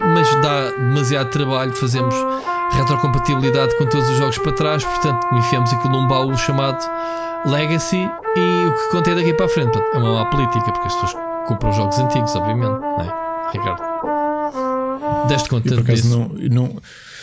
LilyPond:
\new Staff \with { instrumentName = "trombone" } { \time 4/4 \tempo 4 = 124 a'4 g'2. | c'4 f'2 ais'4 | a'4 g'4 f'2~ | f'4 e'2.~ |
e'4 a'2 ais'4 | a'8. g'16 f'2 e'4 | d'2 c'8 d'8 e'4 | f'8 e'8 d'4 c'4 d'4 | }